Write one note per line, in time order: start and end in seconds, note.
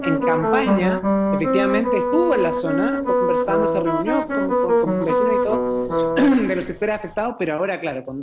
0.00 0.19 C#4
0.19 0.40 B3
0.41 0.61 A3
0.65 0.80 G3
0.80 1.00 F#3
1.02 1.42 G3
1.42 1.82 C4
1.82 2.63 B3
2.63 3.03 C#4
3.04 3.45 B3
3.46 3.84 E3
3.84 4.04 E4
4.05 4.25 D#4
4.29 4.47 C#4
4.47 4.67 B3
4.67 4.85 A#3
4.85 5.05 F#3
5.06 5.47 B3
5.47 5.88 B2
5.89 6.29 E3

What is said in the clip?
en campaña, efectivamente, estuvo en la zona conversando, se reunió con, con, vecinos y todo de los sectores afectados, pero ahora, claro,